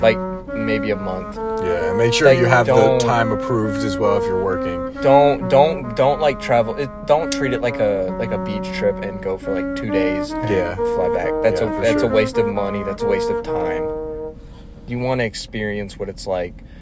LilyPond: \new Staff \with { instrumentName = "bassoon" } { \time 4/4 \tempo 4 = 134 fis4 cis'4 gis4 a4 | ais4 f4 ais4 c'4 | cis'4 ais4 c'4 cis'4 | fis4 gis2. |
cis'4 cis4 fis2~ | fis4 cis'4 d'4 dis'4 | ais4 dis4 dis'8 d'8 c'8 ais8 | gis4 ais4 dis2 | }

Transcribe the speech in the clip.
like maybe a month. yeah, and make sure like, you have the time approved as well if you're working. Don't don't don't like travel. It, don't treat it like a like a beach trip and go for like two days. And Yeah. fly back. That's Yeah, a that's sure. a waste of money. That's a waste of time. You want to experience what it's like.